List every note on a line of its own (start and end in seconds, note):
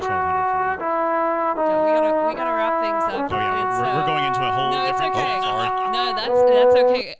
0.00 0.78 F#4
0.79 1.56 E4
1.56 2.34 D#4
2.34 3.12 E4
3.15 3.30 C#4
3.30 6.22 F#4
6.24 7.01 B3